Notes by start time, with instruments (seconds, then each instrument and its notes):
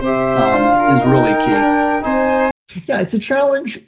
0.00 tuba C4, trombone G4, violin C5, flute E5
0.51 tuba D4, trombone F4, flute F5
0.78 violin A#4
1.00 trombone D#4, tuba D#4, flute G5
1.51 tuba D4, trombone D4
2.01 tuba C4, trombone D#4, violin C5, flute G#5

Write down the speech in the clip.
um, is really key. Yeah, it's a challenge.